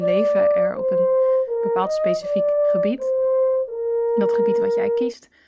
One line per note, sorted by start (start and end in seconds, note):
0.00 0.73 D5
0.75 1.47 C5
1.47 1.83 A#4
1.83 2.19 D#5
2.21 2.94 D5
2.98 3.68 C5
3.68 5.14 A#4